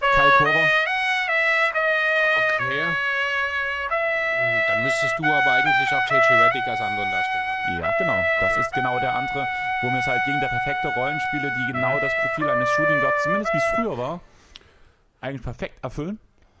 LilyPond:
\new Staff \with { instrumentName = "trumpet" } { \time 4/4 \tempo 4 = 138 cis''4 dis''4 fis''4 e''4 | dis''2 cis''2~ | cis''4 e''2. | fis''4 g''8 fis''8 e''4 fis''4~ |
fis''2 e''2 | fis''1~ | fis''2. e''4~ | e''8 d''2~ d''8 e''4 | }